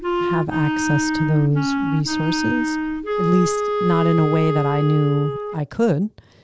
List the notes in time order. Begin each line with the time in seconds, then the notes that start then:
0.00 F4
0.46 D#4
1.52 C#4
2.04 D#4
3.03 G#4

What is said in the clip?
have access to those resources, at least not in a way that I knew I could